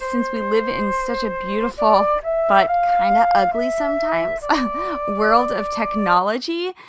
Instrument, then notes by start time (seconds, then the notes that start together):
flute
0.00 C5
1.77 D5
2.23 E5
2.67 F5
3.52 E5
4.41 D5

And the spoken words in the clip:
since we live in such a beautiful but kind of ugly sometimes world of technology